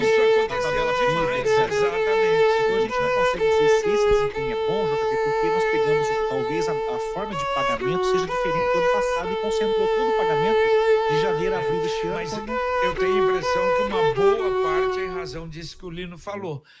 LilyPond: \new Staff \with { instrumentName = "violin" } { \time 4/4 \tempo 4 = 125 a'4 b'2 a'8 gis'8 | a'2 b'4 a'4 | gis'4 a'2.~ | a'2.~ a'16 cis''8.~ |
cis''16 fis'4 b'2 a'8.~ | a'1~ | a'2 b'4 fis'4 | b'4 a'8 g'8 fis'2 | }